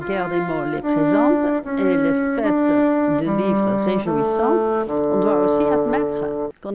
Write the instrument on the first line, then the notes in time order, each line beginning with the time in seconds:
bassoon
0.00 F4
0.81 D4
1.64 C#4
2.42 D4
3.25 G3
4.05 A3
4.86 D3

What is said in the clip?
guerre des mots les présente, et les fêtes de livres réjouissantes, on doit aussi admettre qu'on